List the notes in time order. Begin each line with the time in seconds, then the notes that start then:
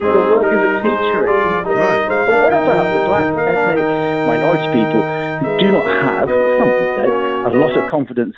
0.00 G#3 C4 D#4 G#4
0.40 G3 D#4 A#4
0.80 G#3 G#4 C5
1.26 G3 F4 D5
1.44 F3
1.64 G3 D#4 A#4 D#5
2.07 G#3 C5 F5
2.29 A#3 D4 A#4
2.49 D#3 D#4 G5
2.69 F3
2.90 G3
3.14 D#3
3.34 A#3 F5
3.53 D4
3.74 D#3 D#4 G5
5.42 G#3 B4 E5
5.83 A#3 C#4 F#4
6.25 B3 D#5
7.04 A#3 C#4 C#5
7.51 B3 D#5
7.70 C#4 E5